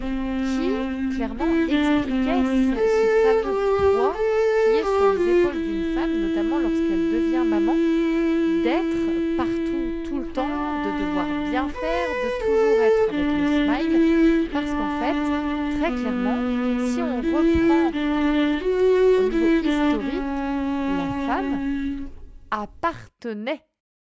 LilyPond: \new Staff \with { instrumentName = "viola" } { \time 4/4 \tempo 4 = 87 c'2 e'8 d'8 c'4 | a'4 g'4 a'4 g'8 f'8 | e'1~ | e'2. d'4~ |
d'4 b'4 a'4 d'4 | e'4 d'2 b4~ | b4 e'4 d'4 fis'4 | e'8 d'8 cis'2. | }